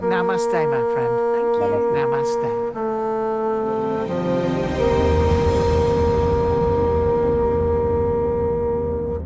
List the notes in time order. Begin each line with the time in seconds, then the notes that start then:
0.00 A#3
2.73 A3
4.07 F3
4.77 A#3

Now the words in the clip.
Namaste, my friend. Thank you. Namaste. Namaste.